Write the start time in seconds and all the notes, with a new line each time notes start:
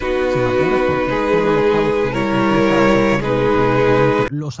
0.00 B3 D#4 F#4 B4
1.09 G#3 G#4
2.12 G3 E4 A#4 C#5
3.19 G#3 D#4 G#4 B4